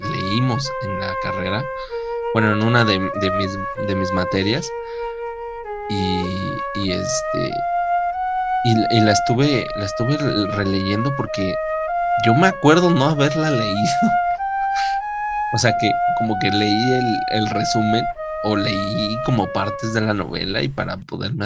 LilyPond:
\new Staff \with { instrumentName = "flute" } { \time 4/4 \tempo 4 = 96 cis''4 c''2 ais'4 | cis''4 dis''8 cis''8 c''4 ais'4~ | ais'4 gis'4 cis''4 dis''4 | f''4 fis''4 f''4 dis''4~ |
dis''4 cis''4 dis''4 f''4 | cis''4 dis''4 f''4 g''4 | gis''4 f''4 fis''2 | f''4 dis''2 cis''4 | }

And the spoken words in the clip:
leímos en la carrera, bueno, en una de, de mis, de mis materias, y, y este, y, y la estuve, la estuve re- releyendo porque yo me acuerdo no haberla leído. O sea que como que leí el, el resumen o leí como partes de la novela y para poderme